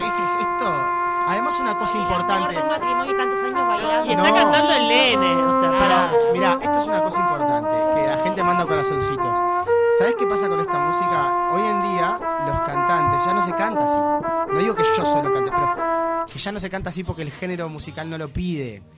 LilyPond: \new Staff \with { instrumentName = "trombone" } { \time 4/4 \tempo 4 = 118 f'1~ | f'4 dis'8 f'8 g'4 f'8 dis'8 | d'2 c'2 | ais8 c'8 d'8 dis'8 f'8 d'8 dis'4~ |
dis'8 f'8 g'4 f'4 ais'4 | g'4 f'2. | e'4 f'4. e'8 d'4 | e'8 g'8 a'8 d'8 g'8 f'8 e'4 | }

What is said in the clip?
Es, es esto. Además, una cosa Ay, el amor importante. de un matrimonio y tantos años bailando. y está No. cantando el nene, o sea, Pero, mira, esto es una cosa importante, que la gente manda corazoncitos. ¿Sabes qué pasa con esta música? Hoy en día, los cantantes ya no se canta así. No digo que yo solo cante, pero que ya no se canta así porque el género musical no lo pide.